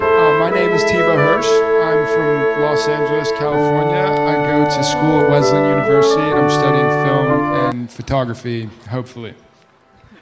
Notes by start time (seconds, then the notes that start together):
0.00 A3 E4 A4 C5
0.46 G#3 B4 E5
0.71 A4
0.94 B4
1.17 D5
1.37 A3 A4 C#5
3.50 D3 D4 F#5
4.46 D4
4.69 C#4
4.92 B3 B4
5.16 A3
5.39 G3 E5
5.84 A3 C#4 A4
6.08 D5
6.30 D3 F#4
7.28 D4 F4
7.49 B4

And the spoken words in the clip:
Uh, my name is Thibeaux Hirsh. I'm from Los Angeles, California. I go to school at Wesleyan University and I'm studying film and photography, hopefully.